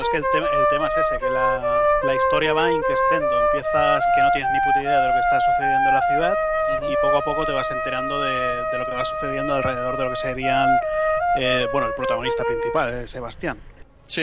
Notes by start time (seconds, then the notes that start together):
0.00 A#4
0.21 C5
0.41 D5
0.79 D#5
1.21 C5
1.61 D5
2.01 C5
2.41 A#4
2.81 C5
3.20 D5
3.62 D#5
3.99 F5
4.41 G5
4.83 F5
5.60 G5
6.00 F5
6.19 D#5
6.81 D5
7.18 D#5
10.41 F5
10.80 D#5
11.19 F5
11.40 D#5
11.59 C#5
12.00 C5
12.22 A#4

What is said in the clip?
es que el, tema el tema es ese, que la, la historia va increciendo. Empiezas que no tienes ni puta idea de lo que está sucediendo en la ciudad y poco a poco te vas enterando de, de lo que va sucediendo alrededor de lo que serían, eh, bueno, el protagonista principal, eh, Sebastián. Sí,